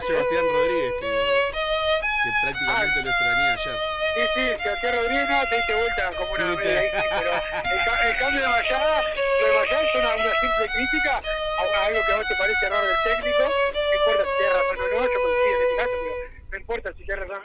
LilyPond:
\new Staff \with { instrumentName = "violin" } { \time 4/4 \tempo 4 = 118 b'2 cis''4 dis''4 | gis''4 fis''4 f''4 dis''4~ | dis''4 f''2. | dis''2. f''4 |
fis''8 f''8 dis''4 cis''4 dis''4 | e''4 fis''4 dis''4. e''8 | fis''4 e''4 d''8 cis''8 d''4 | cis''4 b'2. | }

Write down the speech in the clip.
Sebastián Rodríguez, que, que prácticamente ah, lo extrañé ayer. Sí, sí, Sebastián Rodríguez no, te diste vuelta como una media ahí, sí, pero el, el, cambio de Mayada, lo de Mayada es una, una simple crítica a algo que a vos te parece error del técnico, no importa si tienes razón o no, yo coincido en este caso, pero no importa si tienes razón